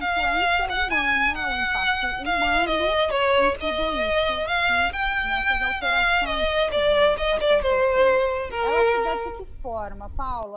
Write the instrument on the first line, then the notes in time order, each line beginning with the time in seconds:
violin
0.00 F5
0.69 F#5
0.90 G#5
1.35 F#5
2.25 F5
2.66 D#5
3.10 C#5
3.60 D#5
4.47 F5
4.92 G5
5.81 F5
6.25 D#5
6.71 D5
7.17 D#5
7.40 D5
7.62 C5
8.50 A#4